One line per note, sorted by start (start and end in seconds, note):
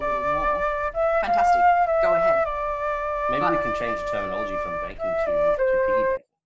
0.00 0.92 D5
0.93 1.24 E5
1.25 1.86 F5
1.86 2.45 E5
2.45 4.92 D5
4.98 5.26 E5
5.26 5.57 D5
5.57 6.17 C5